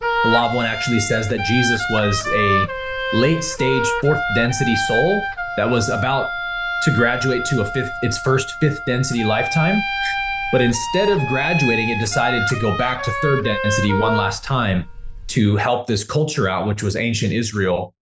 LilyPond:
\new Staff \with { instrumentName = "oboe" } { \time 4/4 \tempo 4 = 134 ais'4 f''2 g''4 | f''8 dis''8 d''4 c''2 | ais'4 f''4 g''2 | f''1~ |
f''1~ | f''8 g''2.~ g''8 | ais''4 gis''2 f''4 | dis''4 cis''4 c''4 ais'4 | }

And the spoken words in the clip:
The Law of One actually says that Jesus was a late stage fourth density soul that was about to graduate to a fifth, its first fifth density lifetime. But instead of graduating, it decided to go back to third density one last time to help this culture out, which was ancient Israel.